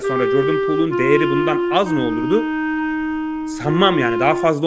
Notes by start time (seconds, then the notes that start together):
0.00 G4
0.88 F4
1.82 D#4
3.62 F4